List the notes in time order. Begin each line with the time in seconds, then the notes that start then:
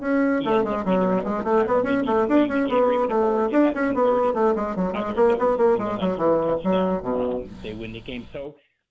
0.00 C#4
0.44 A3
0.63 G#3
0.85 F#3
1.23 G#3
1.44 A3
1.67 B3
1.82 C#4
2.06 A3
2.28 D4
2.48 C#4
2.68 B3
3.08 A3
3.51 D4
3.74 C#4
3.93 B3
4.34 A3
4.55 G#3
4.75 F#3
4.93 G#3
5.15 A#3
5.38 B3
5.57 A#3
5.78 G#3
6.00 F#3
6.17 E3
6.64 F#3
7.02 B2